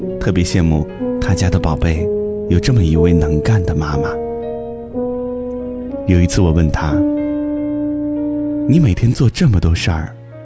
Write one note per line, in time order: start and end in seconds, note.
0.00 0.98 F#3
0.98 1.95 B3
1.95 2.93 G#3
2.93 3.91 A3
3.92 4.90 A#3
4.93 5.89 B3
5.89 6.87 C#4
6.89 8.86 D4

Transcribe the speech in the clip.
特别羡慕他家的宝贝有这么一位能干的妈妈。有一次，我问他：“你每天做这么多事儿，